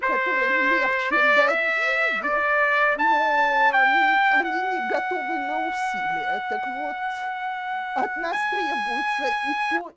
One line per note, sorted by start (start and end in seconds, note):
0.01 1.11 C5
1.11 1.47 D5
1.47 2.22 E5
2.22 2.96 D5
2.98 3.72 A5
3.72 4.43 G5
4.43 8.32 F#5
8.32 9.80 G#5